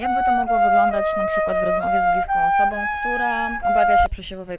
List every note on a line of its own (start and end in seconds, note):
0.00 0.45 F#5
0.46 0.90 F5
0.90 1.80 D#5
1.80 2.25 F5
2.27 2.70 G5
2.70 3.60 G#5
3.62 4.06 F5